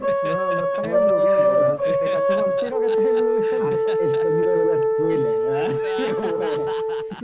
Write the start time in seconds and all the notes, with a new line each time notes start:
0.00 C#5
0.91 D5
1.78 C#5
2.71 A4